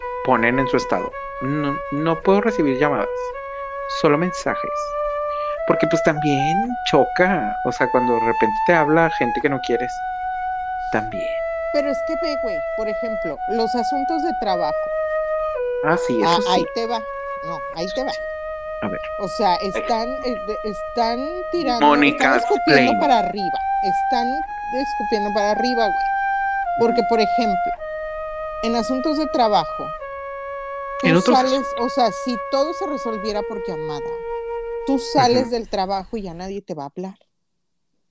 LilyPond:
\new Staff \with { instrumentName = "flute" } { \time 4/4 \tempo 4 = 54 b'4 cis''4 b'4 cis''4 | d''4 e''8 fis''16 g''16 fis''4 a''4 | gis''8 fis''4. e''2 | fis''4 dis''4 b'4 cis''4 |
dis''1 | f''4 g''4 gis''4 g''4 | f''4 dis''2 cis''4~ | cis''2 ais'2 | }